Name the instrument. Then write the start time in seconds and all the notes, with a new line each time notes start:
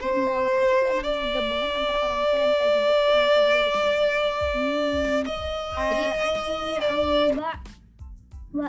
violin
0.00 C5
1.03 D5
5.25 D#5
6.80 D5